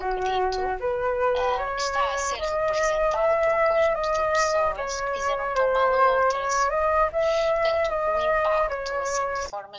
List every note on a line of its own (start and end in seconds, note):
0.00 0.78 F#4
0.80 1.57 B4
1.57 2.36 C#5
2.38 3.15 D#5
3.15 3.94 E5
3.94 4.73 D#5
4.76 5.55 C#5
5.55 6.32 C5
6.32 6.69 C#5
6.69 7.09 D#5
7.12 7.89 E5
7.89 8.68 D#5
8.68 9.47 C#5